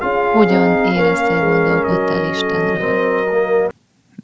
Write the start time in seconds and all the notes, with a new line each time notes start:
0.00 C#4 F4 G#4 F5
0.47 C4 D#4
0.94 A#3 C#4 A#4
1.39 G#3
1.83 F#3 D#5
2.33 A4
2.78 C4 A#4
3.30 A#3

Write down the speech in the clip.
hogyan éreztél, gondolkodtál Istenről?